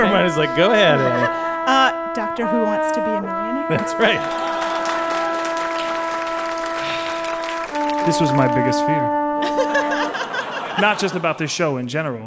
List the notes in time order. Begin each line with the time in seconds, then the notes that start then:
0.00 E4
2.41 D#4
3.23 E4
7.69 D4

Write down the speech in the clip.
Carmine is like, go ahead, Annie. Uh, Doctor Who Wants to Be a Millionaire. That's right. This was my biggest fear. Not just about this show in general.